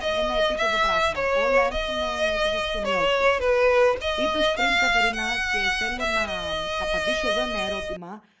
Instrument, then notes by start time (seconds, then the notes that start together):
violin
0.00 D#5
0.57 E5
1.15 C#5
1.71 D#5
2.84 C#5
3.39 B4
4.01 D#5
4.56 F5
5.12 F#5
5.99 E5
6.26 D#5